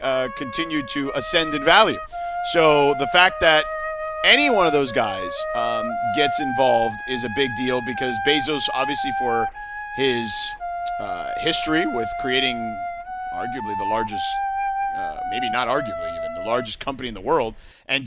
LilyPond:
\new Staff \with { instrumentName = "flute" } { \time 4/4 \tempo 4 = 115 cis''2 dis''2 | f''2~ f''16 dis''4.~ dis''16~ | dis''16 f''4 cis''4 dis''4 f''8.~ | f''16 g''4 gis''2 g''8.~ |
g''16 gis''4 g''4 gis''4.~ gis''16~ | gis''16 f''2.~ f''8.~ | f''4 fis''4 a''4 g''4~ | g''4 fis''4 e''2 | }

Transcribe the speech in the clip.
uh, continue to ascend in value. So the fact that any one of those guys um, gets involved is a big deal because Bezos, obviously, for his uh, history with creating arguably the largest, uh, maybe not arguably even, the largest company in the world, and